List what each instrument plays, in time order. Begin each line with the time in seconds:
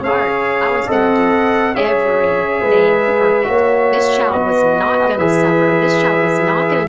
0.00 tuba C#4, horn C#5, trumpet F5
0.06 trombone G#4
0.87 tuba C4, trombone A4, horn D#5, trumpet F#5
1.74 tuba C#4, trombone G#4, horn C#5, trumpet E5
2.61 tuba G#3, horn B4
3.43 tuba A#3, trombone F#4, horn C#5
4.31 tuba B3, horn B4, trumpet D#5
5.17 tuba E3, trombone G#4, trumpet E5